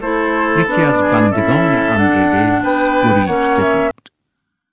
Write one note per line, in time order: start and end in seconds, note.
0.00 0.65 A3
0.00 0.66 E4
0.00 0.98 A4
0.00 0.66 C5
0.65 1.30 B3
0.65 1.32 D4
0.65 1.32 D5
1.01 1.30 G#4
1.30 1.95 C#4
1.30 1.96 E4
1.30 2.60 A4
1.30 1.97 E5
1.96 3.26 D4
1.96 2.62 D4
1.96 2.62 F#5
2.62 3.27 B3
2.62 3.26 B4
2.62 3.26 G5
3.26 3.91 A#3
3.26 3.91 C#4
3.26 3.91 C#5
3.26 3.59 F#5
3.60 3.91 E5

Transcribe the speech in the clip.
یکی از بندگان امر لیس گریخته بود.